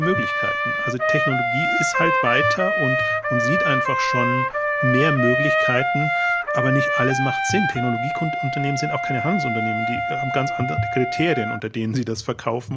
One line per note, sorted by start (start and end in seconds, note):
0.00 0.97 D5
0.99 1.30 D#5
1.30 1.94 F5
1.94 2.24 C5
2.24 2.56 D5
2.57 3.22 D#5
3.23 3.85 D5
3.85 4.50 C5
4.53 5.16 D5
5.16 5.78 D#5
5.78 6.43 F5
6.46 7.09 D5
7.09 7.73 G5
7.74 11.60 F5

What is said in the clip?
Möglichkeiten. Also Technologie ist halt weiter und, und sieht einfach schon mehr Möglichkeiten, aber nicht alles macht Sinn. Technologieunternehmen sind auch keine Handelsunternehmen, die haben ganz andere Kriterien, unter denen sie das verkaufen.